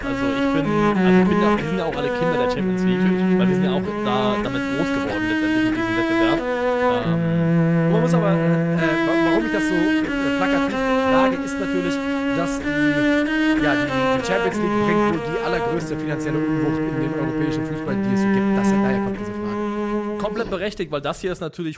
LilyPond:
\new Staff \with { instrumentName = "cello" } { \time 4/4 \tempo 4 = 94 cis'4 gis8 fis8 gis8 ais8 b4 | fis2 gis4 cis'4 | dis'4 e'4 b4 e4~ | e4.~ e16 e'4 dis'4 cis'16~ |
cis'8. c'4 cis'2 d'16~ | d'8. dis'8 d'8 c'8 ais8 gis4 ais16~ | ais8. dis2.~ dis16 | g2 gis2 | }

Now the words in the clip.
Also ich bin, also ich bin ja, wir sind ja auch alle Kinder der Champions League. Natürlich. Weil wir sind ja auch da, damit groß geworden, letztendlich mit diesem Wettbewerb. Ähm, Und man muss aber, halt, äh, wa- warum ich das so äh, plakativ frage, ist natürlich, dass die, ja, die, die Champions League bringt wohl die allergrößte finanzielle Unwucht in den europäischen Fußball, die es so gibt. Das, daher kommt diese Frage. komplett berechtigt, weil das hier ist natürlich